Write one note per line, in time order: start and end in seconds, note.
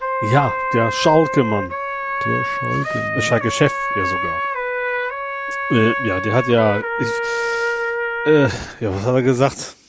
0.00 1.69 C5
1.69 2.83 C#5
2.83 3.41 D#5
3.41 4.55 C#5
4.55 5.10 B4
5.10 6.52 C#5
6.56 6.82 B4
6.82 8.53 A#4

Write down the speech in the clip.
Ja, der Schalke-Mann. Der Schalke-Mann. Der Schalke-Chef, ja sogar. Äh, ja, der hat ja, ich, äh, ja, was hat er gesagt?